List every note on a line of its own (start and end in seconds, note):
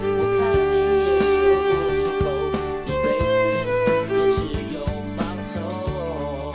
0.00 2.84 G4
2.87 3.64 C5
3.64 4.05 B4
4.09 4.49 G4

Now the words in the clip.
我看你也说不出口，一辈子也只有